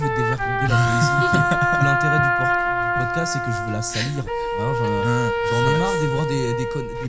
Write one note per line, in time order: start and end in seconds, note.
0.00 0.35 A4
0.38 0.69 G4
0.69 4.22 F4
4.26 7.07 A#4